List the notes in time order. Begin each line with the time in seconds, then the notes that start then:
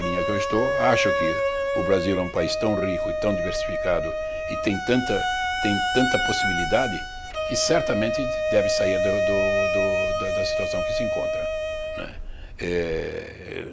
0.00 C#5
2.35 D#5
4.68 F#5
7.34 D#5